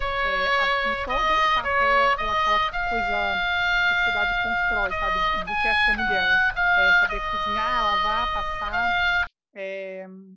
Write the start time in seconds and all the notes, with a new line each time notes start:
0.00 C#5
1.08 D#5
1.63 C#5
2.17 D#5
2.72 F5
4.90 D#5
5.46 G#5
5.97 F#5
6.55 F5
7.08 D#5
8.71 F5